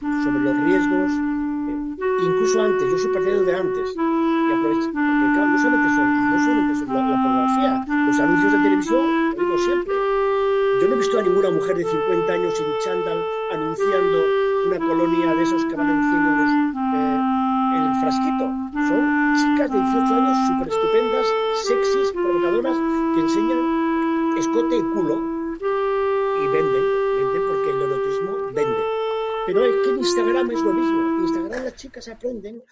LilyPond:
\new Staff \with { instrumentName = "clarinet" } { \time 4/4 \tempo 4 = 61 d'2 fis'2 | e'4 d'2 c'4 | d'4 e'8 f'8 g'2 | a'2 g'4 e'4 |
d'4 c'2 d'4 | c'4 a'4 g'8 f'8 e'4~ | e'2 g'2~ | g'4 a'4 g'8 f'8 e'4 | }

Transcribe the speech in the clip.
sobre los riesgos, eh, incluso antes. Yo soy partidario de antes. Y aprovecho, porque claro, no solamente son, no solamente son la pornografía, los anuncios de televisión, lo digo siempre, yo no he visto a ninguna mujer de 50 años en chándal anunciando una colonia de esos que valen 100 euros eh, el frasquito. Son chicas de 18 años súper estupendas, sexys, provocadoras, que enseñan escote y culo y venden, venden porque el erotismo vende. Pero es que en Instagram es lo mismo. Instagram las chicas aprenden